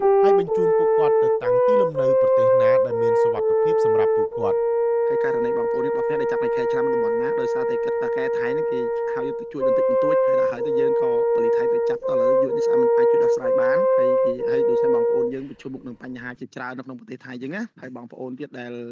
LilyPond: \new Staff \with { instrumentName = "horn" } { \time 4/4 \tempo 4 = 125 g'4 a'2 b'4 | c''2 ais'4 a'4~ | a'4 ais'2.~ | ais'1~ |
ais'1 | c''2 ais'2~ | ais'4 c''4 ais'2 | c''2 ais'2 | }